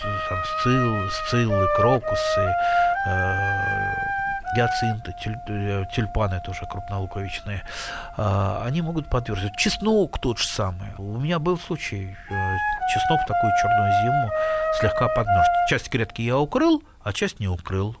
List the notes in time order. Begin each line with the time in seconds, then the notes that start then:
0.00 D#5
1.49 D5
2.02 D#5
2.45 F5
2.94 G5
4.43 F#5
4.92 F5
12.28 G#5
12.78 F#5
13.29 F5
14.26 D#5
15.24 F5